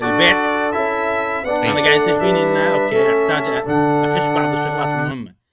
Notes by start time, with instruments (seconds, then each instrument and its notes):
0.00 tuba D4, trombone F#4, horn A4, trumpet D5
0.71 tuba C#4, trombone E4, trumpet E5
1.43 tuba B3, trombone D4, horn D5, trumpet F#5
1.83 tuba A3
2.19 tuba G3, horn B4, trumpet E5
2.89 tuba A3, trombone C#4, horn A4
3.64 tuba D3, trombone D4, trumpet F#5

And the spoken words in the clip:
البيع. إي. أنا قاعد يصير فيني إنه okay أحتاج أخش بعض الشغلات المهمة